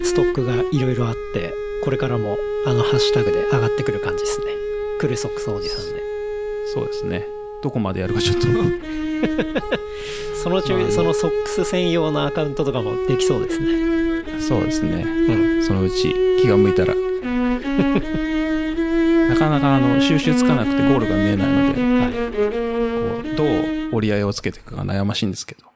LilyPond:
\new Staff \with { instrumentName = "viola" } { \time 4/4 \tempo 4 = 80 f'8 fis'8 gis'2.~ | gis'1~ | gis'2~ gis'8. f'4 dis'16~ | dis'8. gis'2.~ gis'16~ |
gis'4 fis'4 e'4 dis'4 | e'4 fis'2 b8 cis'8 | dis'4 e'4 cis'4 b8 cis'8 | dis'8 cis'8 b8 ais16 gis16 ais4 dis'4 | }